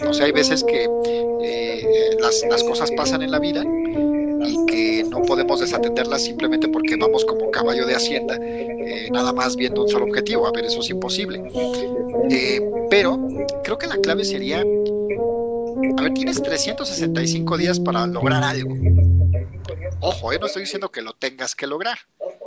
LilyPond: \new Staff \with { instrumentName = "tuba" } { \time 4/4 \tempo 4 = 99 d'8 c'8 ais2 a4 | ais4 c'8 d'8 e'8 d'4 e'8~ | e'8 f'4 ais4 dis'4 a8~ | a8 ais2~ ais8 b4 |
gis4 ais4 fis4 b4 | ais8 gis8 ais8 c'8 cis'4 g4 | gis4 ais4 c'4 cis'4 | e4 f4 c4 f,4 | }